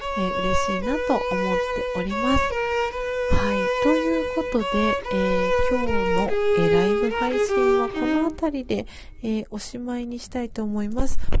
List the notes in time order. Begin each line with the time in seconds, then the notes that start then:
0.00 C#5
0.81 B4
2.09 C#5
2.50 A#4
2.91 B4
4.59 C#5
5.04 B4
5.86 A#4
6.29 G#4
7.09 A#4
7.31 G#4
7.48 G4
7.94 D#4